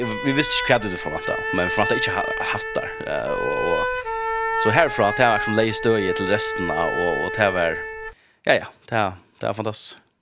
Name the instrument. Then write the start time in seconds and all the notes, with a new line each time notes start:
oboe
0.01 B4
0.79 A4
3.25 B4
4.04 A4
4.85 G#4
5.68 A4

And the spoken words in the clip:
vi visste inte kvad det förväntar, men vi förväntar inte hattar eh och och så härifrån att det här som lägger stöje till resten och och det var ja ja, det här det är fantastiskt.